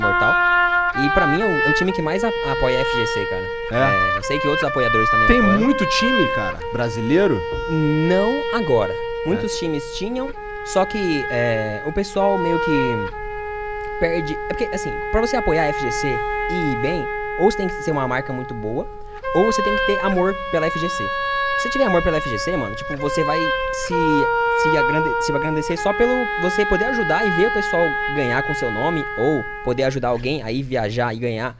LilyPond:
\new Staff \with { instrumentName = "oboe" } { \time 4/4 \tempo 4 = 64 f'4 g'8 a'8 ais'2 | d''8 c''8 d''4 c''4 ais'4~ | ais'2. gis'4~ | gis'4 ais'4 gis'2~ |
gis'1~ | gis'8 c''4 cis''2~ cis''8~ | cis''8 c''4 ais'2 gis'8~ | gis'1 | }